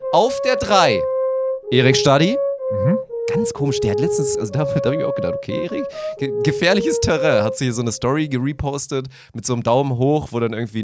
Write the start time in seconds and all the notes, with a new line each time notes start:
0.00 C5
0.21 C#5
0.66 C5
1.63 G#4
2.11 C#5
2.58 C5
3.09 A#4
3.55 G#4
4.48 C#5
5.48 C5
5.68 C#5
5.92 D#5
6.17 G#4
6.67 A#4
7.14 C5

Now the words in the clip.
Auf der 3 Erik Stadi. Mhm. Ganz komisch, der hat letztens, also da, da habe ich mir auch gedacht, okay, Erik, ge gefährliches Terrain. Hat sie hier so eine Story gerepostet mit so einem Daumen hoch, wo dann irgendwie